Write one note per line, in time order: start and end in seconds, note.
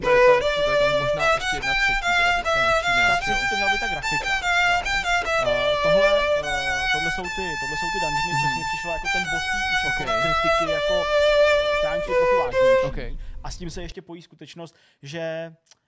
0.03 0.40 B4
0.40 1.19 D5
1.19 1.39 E5
1.39 1.60 F#5
1.62 2.01 G5
2.01 2.42 F5
2.44 2.82 E5
2.82 3.20 F5
3.20 4.01 G5
4.02 4.22 A5
4.23 4.42 G5
4.42 4.82 F5
4.84 5.04 G5
5.04 5.24 F5
5.25 5.44 E5
5.44 6.42 D5
6.42 7.23 F#5
7.23 9.04 A5
9.04 9.24 G5
9.24 10.05 F#5
10.06 10.66 E5
10.66 12.07 D5
12.08 12.48 B4
12.51 12.92 C5